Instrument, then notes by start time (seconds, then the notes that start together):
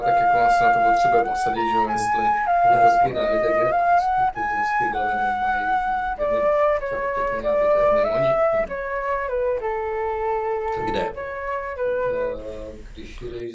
flute
0.00 F5
1.23 F#5
1.55 A#5
1.87 G#5
2.46 F5
3.12 D#5
3.71 F5
3.99 F#5
4.35 G#5
4.93 F#5
6.17 D5
6.80 C#5
7.43 D5
8.04 E5
8.68 C#5
9.28 B4
9.60 A4
11.15 C#5
11.76 B4